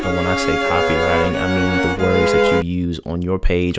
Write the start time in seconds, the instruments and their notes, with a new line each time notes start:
0.00 cello C#4, viola G#4, violin C#5 F5
0.69 cello B3
1.31 cello A#3, viola C#4, violin F#5
1.97 cello G#3, viola G#4, violin B4 F5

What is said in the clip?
And when I say copywriting, I mean the words that you use on your page,